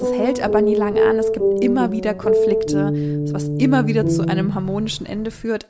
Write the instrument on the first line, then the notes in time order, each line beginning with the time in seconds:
tuba
0.00 B3
0.45 G#3
0.92 A3
1.39 G3
1.77 F#3
2.23 A3
2.65 D3
4.01 E3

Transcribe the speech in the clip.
Es hält aber nie lange an. Es gibt immer wieder Konflikte, was immer wieder zu einem harmonischen Ende führt.